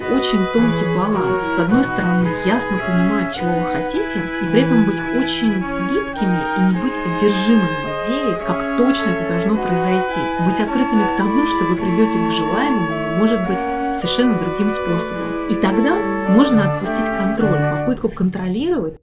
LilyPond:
<<
  \new Staff \with { instrumentName = "flute" } { \time 4/4 \tempo 4 = 107 dis''4 cis''2 b'4~ | b'4 e''4 fis''4 gis''4~ | gis''2. g''4 | gis''2 dis''4 e''4~ |
e''4 fis''4 gis''4 a''4 | b''4 a''2 e''4 | fis''4 d''2. | cis''4 d''4 e''4 d''4 | }
  \new Staff \with { instrumentName = "oboe" } { \time 4/4 b'2 ais'4 fis'4 | gis'2 b'2~ | b'2 cis''4 ais'4 | c''2. cis''4~ |
cis''4 b'2 cis''4 | d''4 cis''2.~ | cis''4 b'2. | a'2 g'4 fis'4 | }
  \new Staff \with { instrumentName = "viola" } { \time 4/4 fis'4 gis'4 fis'8 e'8 dis'4~ | dis'4 cis'4 dis'4 e'4~ | e'2. dis'4~ | dis'2 gis'2 |
a'4 fis'4 e'2~ | e'1 | cis'4 fis'2 e'4~ | e'4 d'4. cis'8 d'4 | }
  \new Staff \with { instrumentName = "double bass" } { \time 4/4 b4 e4 fis4 b,4 | gis4 cis'4 b4 e'4 | e4 e'4 cis'4 dis'4 | gis2. cis'4~ |
cis'4 dis'4 e'8 dis'8 cis'8 b8 | a8 gis8 a2. | ais4 b4. a8 gis4 | a8 g8 fis8 d8 a4 d4 | }
>>